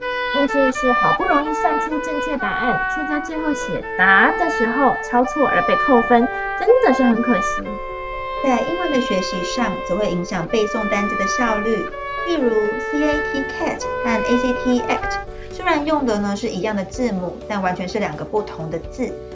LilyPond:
\new Staff \with { instrumentName = "oboe" } { \time 4/4 \tempo 4 = 126 b'4 a'8 d''4 cis''8 a'4 | b'4 fis'2 b'4 | a'2. d''4~ | d''4 g'4 c''4 d''4 |
c''1~ | c''2 d''2~ | d''4 cis''4 a'2~ | a'4 b'2 a'8 g'8 | }